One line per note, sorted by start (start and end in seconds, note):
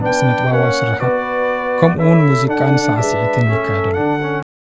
0.00 0.49 B3
0.00 0.49 D4
0.00 0.51 B4
0.00 0.53 G5
0.50 0.99 A#3
0.50 0.99 C#4
0.50 0.98 C#5
0.50 0.99 F#5
0.98 1.99 B3
0.98 1.98 F#4
0.98 1.97 B4
0.98 1.97 D5
1.98 2.48 C#4
1.98 2.47 E4
1.98 2.97 A4
1.98 2.47 E5
2.47 3.45 D4
2.47 2.97 D4
2.47 2.96 F#5
2.96 3.47 G#3
2.96 3.45 B4
2.96 3.93 E5
3.45 3.97 A3
3.45 3.94 C#4
3.45 4.43 A4
3.93 4.43 D3
3.93 4.19 D4
3.93 4.42 F#5
4.22 4.43 C#4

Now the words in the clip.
ስነ ጥበባዊ ስራሓት ከምኡውን ሙዚቃን ሳዕስዒትን ይካየደሉ።